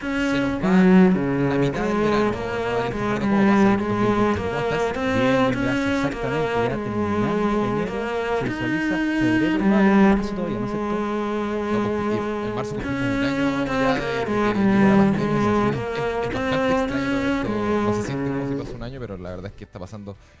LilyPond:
\new Staff \with { instrumentName = "cello" } { \time 4/4 \tempo 4 = 103 cis'4 fis4 cis4 gis4 | ais4 gis8 g4 gis4 ais8~ | ais8 c'4 cis'4 ais4 gis8~ | gis4. ais4 dis'4.~ |
dis'8 g4 gis2~ gis8~ | gis2 cis'4. c'8 | ais8 gis8 g4 gis4 ais4 | c'4 cis'4 gis4 cis4 | }